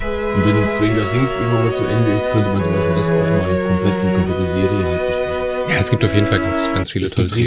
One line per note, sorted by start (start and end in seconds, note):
0.00 0.87 G#3
0.00 0.82 G#4
0.00 0.85 B4
0.00 1.68 E5
0.82 1.73 A#3
0.82 2.54 F#4
0.82 2.16 C#5
1.70 2.58 B3
1.70 2.55 D#5
2.17 3.43 B4
2.57 3.44 E3
2.57 3.42 G#4
2.57 4.26 C#5
3.43 4.28 F#3
3.43 5.98 F#4
3.43 4.27 A#4
4.26 6.00 B3
4.26 6.41 B4
4.26 5.97 D#5
5.98 6.84 C#4
5.98 6.84 E4
5.98 6.84 E5
6.42 6.84 A#4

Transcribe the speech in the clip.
Und wenn Stranger Things irgendwann mal zu Ende ist, könnte man zum Beispiel das auch mal komplett, die komplette Serie halt besprechen. Ja, es gibt auf jeden Fall ganz, ganz viele Es tolle gibt Themen.